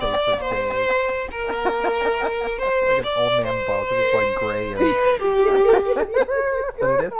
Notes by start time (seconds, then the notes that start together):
0.00 D5
0.41 C5
1.31 A#4
2.58 C5
3.03 D5
3.44 C5
4.75 B4
5.19 G4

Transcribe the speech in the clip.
shaved for days. like an old man ball because it's like gray and. but it is